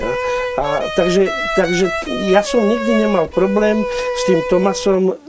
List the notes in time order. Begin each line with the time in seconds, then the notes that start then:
0.00 B4
0.63 C#5
0.80 D#5
1.25 E5
1.63 F#5
1.83 E5
2.06 D#5
2.45 C#5
3.32 B4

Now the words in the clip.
A, a, takže, takže ja som nikdy nemal problém s tým Tomasom